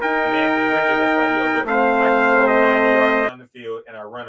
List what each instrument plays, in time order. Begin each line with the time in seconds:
0.00 horn D#4, bassoon D#4, trumpet A#4 G5
1.64 bassoon A3, horn C4, trumpet C5 F5
2.47 trumpet D#5